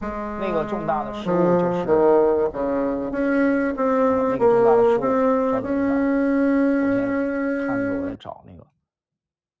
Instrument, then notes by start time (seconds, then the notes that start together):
bassoon
0.01 G#3
1.24 F3
1.86 D#3
2.52 C#3
3.11 C#4
3.76 C4
4.39 A#3
5.00 C4
5.62 C#4